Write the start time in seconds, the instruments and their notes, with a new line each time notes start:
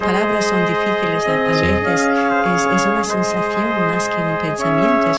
0.00 bassoon G#3, trombone G#4, trumpet C5, clarinet D#5
1.21 bassoon C4, trumpet D#5
1.81 bassoon C#4, clarinet F5
2.16 trumpet C#5
2.30 trumpet C5
2.43 bassoon C#3, trumpet C#5
3.06 bassoon G#3, trumpet C5, clarinet D#5
4.57 bassoon C#4, trumpet C#5, clarinet E5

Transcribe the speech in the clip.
palabras son difíciles a, a Sí. veces. Es, es una sensación más que un pensamiento, es